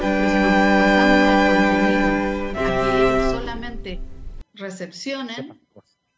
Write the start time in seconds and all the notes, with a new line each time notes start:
0.00 G3 D4 B4 G5
2.53 C3 C4 G4 E5